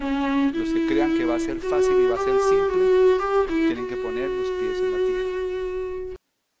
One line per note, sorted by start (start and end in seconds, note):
0.00 0.53 C#4
0.53 1.60 E4
1.62 2.15 F#4
2.15 2.69 G4
2.69 3.19 F#4
3.19 3.46 G4
3.49 3.74 E4
3.74 6.15 F#4